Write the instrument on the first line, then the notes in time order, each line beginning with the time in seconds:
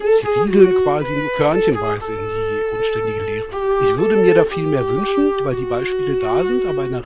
viola
0.00 A4
0.23 G#4
0.47 F#4
1.00 B4
1.52 A4
1.73 G#4
2.00 A4
3.52 G4
3.98 A4
4.50 G4
5.50 F#4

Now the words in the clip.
Sie rieseln quasi nur körnchenweise in die grundständige Lehre. Ich würde mir da viel mehr wünschen, weil die Beispiele da sind, aber in der